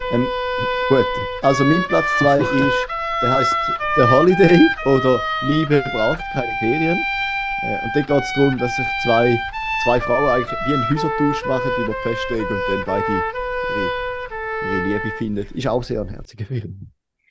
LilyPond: \new Staff \with { instrumentName = "oboe" } { \time 4/4 \tempo 4 = 126 b'2. cis''4 | d''4 b'4 e''2 | d''4 g''4 dis''2 | f''4 g''2.~ |
g''4 fis''4 g''2 | a''4 d''4 e''4 a'4 | b'4 c''4 b'4 a'4 | b'2 a'2 | }